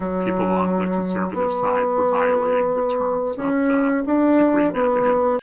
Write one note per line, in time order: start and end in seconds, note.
0.00 1.33 F#3
1.33 3.35 B3
3.36 4.03 C#4
4.06 4.73 D4
4.73 5.39 B3